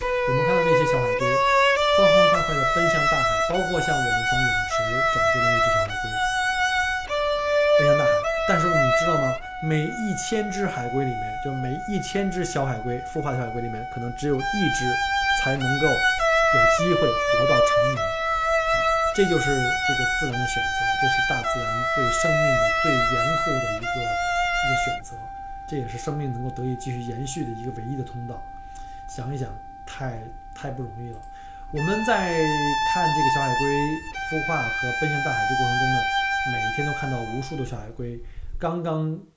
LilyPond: \new Staff \with { instrumentName = "violin" } { \time 4/4 \tempo 4 = 51 b'4 cis''8 d''8 e''4 fis''4 | e''4 fis''4 d''4 e''4 | fis''1~ | fis''16 g''4 fis''8 e''8 d''4 e''8.~ |
e''16 fis''4 g''4 e''4.~ e''16~ | e''16 f''4 g''2~ g''8.~ | g''2. a''4~ | a''4 g''2. | }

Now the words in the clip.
我们看到那些小海龟欢欢快快的奔向大海，包括像我们从泳池拯救的那只小海龟。奔向大海，但是你知道吗？每一千只海龟里面，就每一千只小海龟孵化的小海龟里面，可能只有一只才能够有机会活到成年，啊，这就是这个自然的选择，这是大自然对生命的最严酷的一个一个选择，这也是生命能够得以继续延续的一个唯一的通道。想一想，太太不容易了。我们在看这个小海龟孵化和奔向大海这过程中呢。每天都看到无数的小海龟，刚刚